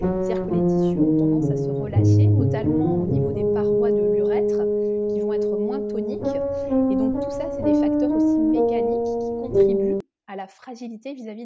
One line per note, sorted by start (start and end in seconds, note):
0.01 0.49 F#3
0.50 0.96 F3
0.96 1.40 D#3
1.40 1.88 C#3
1.94 2.38 G#2
2.38 2.62 C#3
2.63 2.83 D#3
2.83 3.06 F3
3.10 3.33 C#3
3.33 6.19 G#3
6.21 6.69 C#4
6.69 7.14 C4
7.14 7.61 C#4
7.62 8.09 D4
8.09 8.54 D#4
8.54 9.50 A#3
9.53 10.00 G3